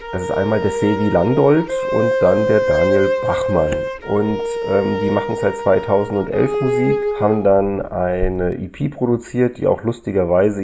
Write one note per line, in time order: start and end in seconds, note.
0.00 1.67 A#4
1.67 3.98 C5
4.01 6.30 A#4
6.30 7.45 G#4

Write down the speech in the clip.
Das ist einmal der Sevi Landolt und dann der Daniel Bachmann. Und ähm, die machen seit 2011 Musik, haben dann eine EP produziert, die auch lustigerweise